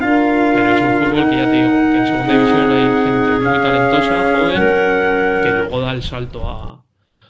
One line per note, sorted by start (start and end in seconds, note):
0.00 1.15 D4
0.00 1.14 F4
0.00 2.27 A#4
0.00 1.13 F5
1.15 2.27 D#4
1.15 3.40 D#4
1.15 3.42 F#5
2.27 3.40 C4
2.27 4.53 G#4
3.40 5.66 C#4
3.40 4.54 C#4
3.40 4.54 F5
4.54 5.67 F#3
4.54 5.70 A#4
4.54 5.67 F#5